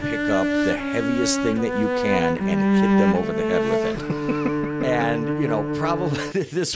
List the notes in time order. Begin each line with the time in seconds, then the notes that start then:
0.00 D4
0.78 C#4
1.56 B3
2.39 G3
3.15 A3
3.95 D3